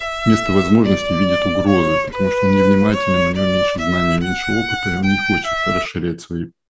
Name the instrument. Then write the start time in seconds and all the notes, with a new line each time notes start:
violin
0.00 E5
0.84 D5
1.66 C#5
2.12 B4
2.92 C#5
3.35 D5
3.78 E5
4.20 F#5
5.02 G5
5.43 E5